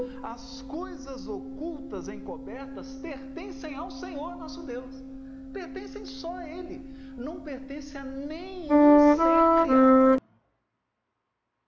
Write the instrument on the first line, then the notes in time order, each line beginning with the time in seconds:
bassoon
0.00 C4
8.68 D4
9.17 E4
9.67 C4